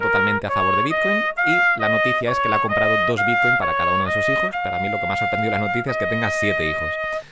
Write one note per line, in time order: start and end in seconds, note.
0.00 0.44 A#4
0.48 0.89 C#5
0.89 1.34 D#5
1.36 1.79 F5
1.79 2.24 D#5
2.26 2.68 C#5
2.68 3.13 D#5
3.17 3.61 F5
3.61 4.05 C#5
4.05 4.50 D#5
4.52 5.87 F5
5.87 7.22 D#5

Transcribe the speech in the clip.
totalmente a favor de Bitcoin y la noticia es que le ha comprado dos Bitcoin para cada uno de sus hijos, pero a mí lo que más sorprendió la noticia es que tenga siete hijos.